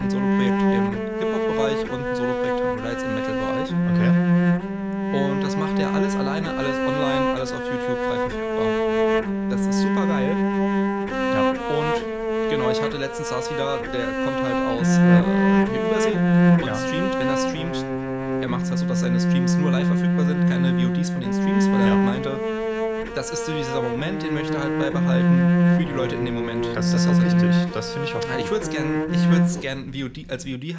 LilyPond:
\new Staff \with { instrumentName = "cello" } { \time 4/4 \tempo 4 = 65 g4 a4 b4 c'4 | f4 g2 c'4 | b4 a4 g2 | c'8 ais8 a4 ais4 c'4 |
f8 g8 a8 f8 c'4 c4 | f2. g4 | a4 ais4 dis4 f4 | ais,4 f4 ais4 dis8 f8 | }